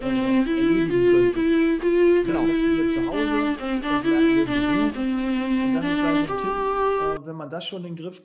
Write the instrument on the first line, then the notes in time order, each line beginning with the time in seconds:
viola
0.01 C4
0.45 E4
0.89 F4
1.35 E4
1.82 F4
2.24 E4
3.12 D4
3.59 C4
3.82 D4
4.03 E4
4.46 D4
4.94 C4
5.81 D4
6.28 G4